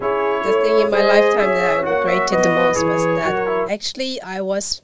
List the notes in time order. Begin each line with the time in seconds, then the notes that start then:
0.00 C#4 E4 G#4 C#5
0.44 A3 C#5
0.90 G#3 G#4 C5 D#5
1.38 C#4 C#5 E5
1.82 A#3 F#4 F#5
2.07 E5
2.29 B3 B4 D#5
2.74 E3 G#4 C#5
3.23 F#3 F#4 A#4
3.46 E4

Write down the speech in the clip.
The thing in my lifetime that I regretted the most was that actually I was